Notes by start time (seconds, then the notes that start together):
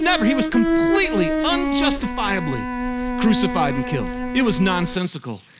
0.00 D#4
0.52 E4
1.02 D#4
1.48 C#4
2.00 B3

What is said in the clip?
never. He was completely, unjustifiably crucified and killed. It was nonsensical.